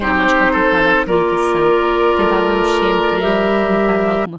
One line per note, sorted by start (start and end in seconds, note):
0.00 1.07 C4
0.00 1.08 D#4
0.00 0.52 G4
0.00 1.05 C5
0.52 1.06 A4
1.06 2.14 A#3
1.06 3.21 F4
1.06 4.26 A#4
1.06 3.19 D5
2.16 3.23 A3
3.19 4.26 G3
3.19 4.26 G4
3.19 4.26 E5